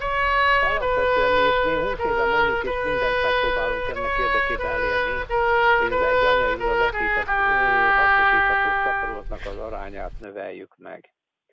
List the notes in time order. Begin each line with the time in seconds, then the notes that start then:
0.00 C#5
0.80 B4
1.98 A#4
2.65 B4
3.94 C#5
4.58 B4
5.29 A#4
5.90 B4
6.59 A#4
6.92 G#4
7.26 G4